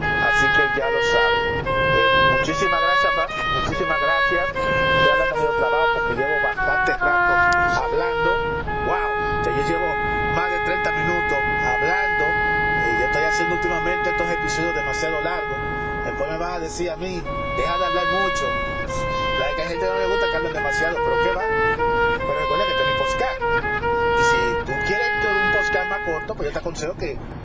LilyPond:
\new Staff \with { instrumentName = "oboe" } { \time 4/4 \tempo 4 = 73 gis'4 ais'4 c''4 cis''4 | dis''8 cis''4 c''4 ais'4 gis'8 | fis'8 f'4 ais'4 gis'4.~ | gis'1~ |
gis'1~ | gis'4 cis''2 c''4 | ais'4 gis'8 ais'8 a'8 ais'8 c''4~ | c''8 ais'16 gis'16 ais'4 gis'2 | }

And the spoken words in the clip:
Así que ya lo saben. Eh, muchísimas gracias, muchísimas gracias. Estoy hablando medio trabajo porque llevo bastante rato hablando. Wow, ya yo llevo más de 30 minutos hablando eh, yo estoy haciendo últimamente estos episodios demasiado largos. Después me van a decir a mí, deja de hablar mucho. La que hay gente no le gusta que hablen demasiado, pero ¿qué va? Pero recuerda que este es mi podcast. Y si tú quieres un podcast más corto, pues yo te aconsejo que,